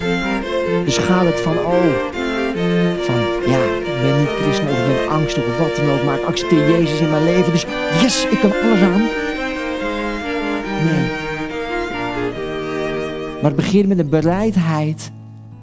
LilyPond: <<
  \new Staff \with { instrumentName = "violin" } { \time 4/4 \tempo 4 = 141 f''4 c''4 d''2 | c''4 f''4 dis''4 d''4 | c''4 d''4 dis''4 f''8 dis''8 | d''2. c''4 |
d''2 g''4 gis''8 g''8 | f''4 g''2 f''4~ | f''4 g''2 f''4~ | f''4 dis''2. | }
  \new Staff \with { instrumentName = "violin" } { \time 4/4 a'8 ais'8 c''8 a'8 ais'4. gis'8 | g'4 f'8 g'8 a'4 ais'4 | c''4 ais'2 c''4 | ais'2. c''4 |
ais'2 d''4 c''4~ | c''8 ais'4. c''2 | ais'2.~ ais'8 f'8 | ais'8 gis'8 g'2. | }
  \new Staff \with { instrumentName = "viola" } { \time 4/4 c'4 f'2. | e'8 d'8 c'4 f'2~ | f'2 g'4 f'4~ | f'1~ |
f'2 d'4 dis'4 | f'4 dis'2. | d'4 dis'2. | d'4 ais2. | }
  \new Staff \with { instrumentName = "cello" } { \time 4/4 f8 g8 a8 f8 ais4 ais,4 | ais4 a4 f4 ais4 | a4 ais4 a16 g8. a4 | ais2. a4 |
ais2 b4 c'4 | d'4 dis'8 d'8 c'8 ais8 gis4 | ais8 gis8 g8 f8 dis4 ais4 | ais,4 dis2. | }
>>